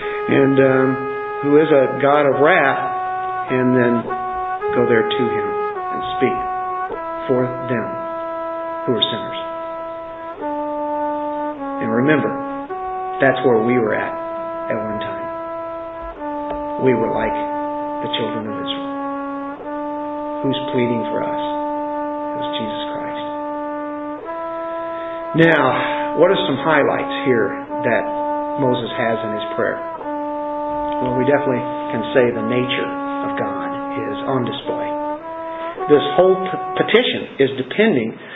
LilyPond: \new Staff \with { instrumentName = "trombone" } { \time 4/4 \tempo 4 = 52 gis'2 fis'4 e'8 fis'8 | gis'4 fis'4 e'2~ | e'4 d'4 cis'4 fis'4 | e'2 d'2 |
cis'4 d'2.~ | d'4 e'4 d'4 cis'4 | d'4 e'4 d'2 | cis'2 d'8 e'8 fis'4 | }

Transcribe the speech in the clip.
and um, who is a God of wrath and then go there to him and speak for them who are sinners. And remember, that's where we were at at one time. We were like the children of Israel. Who's pleading for us? It was Jesus Christ. Now, what are some highlights here that Moses has in his prayer? Well, we definitely can say the nature of God is on display. This whole petition is depending